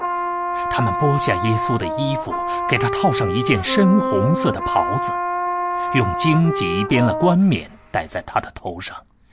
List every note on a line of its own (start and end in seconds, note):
0.00 1.80 F4
1.80 2.26 D#4
2.30 2.74 F4
2.74 3.65 G4
3.65 4.57 C4
4.58 6.42 F4
6.43 6.89 G4
6.92 7.38 D#4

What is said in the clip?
他们剥下耶稣的衣服，给他套上一件深红色的袍子，用荆棘编了冠冕戴在他的头上，